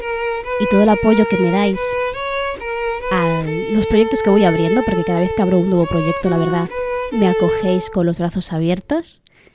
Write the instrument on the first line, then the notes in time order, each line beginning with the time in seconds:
violin
0.00 A#4
0.44 B4
0.86 A#4
1.73 B4
2.13 C#5
2.59 A#4
3.00 B4
3.46 A4
5.82 C#5
6.24 F#4
6.70 B4
7.10 A4